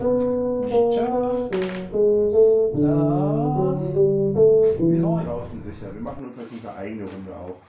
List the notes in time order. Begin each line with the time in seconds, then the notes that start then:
0.00 B3
0.70 A#3
1.11 B3
1.50 F#3
1.92 G#3
2.32 A3
2.74 D3
3.55 F#3
3.94 G3
4.35 A3
4.79 E3